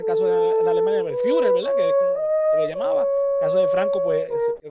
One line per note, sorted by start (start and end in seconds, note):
0.00 1.07 A4
1.08 1.61 B4
1.61 2.15 C#5
2.15 2.69 D#5
2.72 4.29 C#5
4.29 4.56 A#4